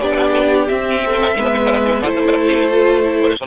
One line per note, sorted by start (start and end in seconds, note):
0.00 0.68 B3
0.00 0.68 D4
0.00 1.01 G4
0.00 0.68 D5
0.68 1.36 C4
0.68 1.35 C4
0.68 2.02 E5
1.05 1.38 A4
1.35 2.02 G#3
1.35 2.04 B3
1.35 2.04 B4
2.02 3.37 A3
2.02 2.71 E4
2.02 3.37 A4
2.02 3.37 C5
2.71 3.03 F4
3.03 3.37 E4